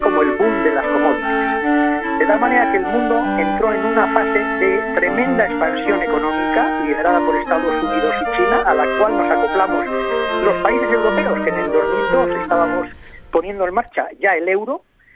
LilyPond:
<<
  \new Staff \with { instrumentName = "flute" } { \time 4/4 \tempo 4 = 149 d''4 e''4 d''4 g''4 | fis''4 a''4 g''4 fis''4 | g''4 e''2.~ | e''8 f''2. g''8~ |
g''4 gis''8 ais''4 gis''8 g''8 f''8~ | f''4. dis''4 f''4 g''8 | f''8 dis''2 d''4. | dis''4 d''8 c''4. ais'4 | }
  \new Staff \with { instrumentName = "oboe" } { \time 4/4 a'1~ | a'1 | b'4 a'2.~ | a'4. ais'2~ ais'8~ |
ais'2~ ais'8 dis''4.~ | dis''8 d''4 c''4 ais'4.~ | ais'8 c''2 ais'4.~ | ais'8 a'8 ais'4. a'8 f'4 | }
  \new Staff \with { instrumentName = "clarinet" } { \time 4/4 fis'4 e'4 d'4 cis'4 | d'4 e'8 d'8 e'4 d'4~ | d'4 cis'2. | c'16 cis'16 c'4 d'8 dis'8 f'8 d'8 dis'8~ |
dis'4. f'4 dis'4 c''8~ | c''8 ais'4 g'4 f'4 dis'8 | f'8 g'4 f'2~ f'8 | dis'8 f'8 g'4 f'8. dis'16 d'4 | }
  \new Staff \with { instrumentName = "bassoon" } { \time 4/4 d'4 cis'4 b4 a4 | d'4 cis'2 d'4 | g4 a2.~ | a8 d8 f8 ais8 c'8 d'8 ais8 dis'8~ |
dis'4. d'4 c'8 ais8 gis8~ | gis8 ais4 c'4 d'4 dis'8 | d'8 c'8 ais8 a8 f8 ais8 a8 g8~ | g8 f8 dis4 f4 ais,4 | }
>>